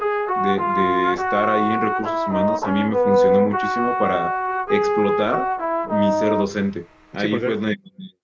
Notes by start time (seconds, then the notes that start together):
0.00 G#4
0.28 F#4
0.57 F4
1.17 F#4
2.04 E4
2.31 D#4
2.65 C#4
2.91 B3
3.52 F#4
4.67 G#4
5.31 F#4
5.59 E4
5.88 D#4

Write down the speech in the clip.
de, estar ahí en recursos humanos a mí me funcionó muchísimo para explotar mi ser docente. Ahí fue donde,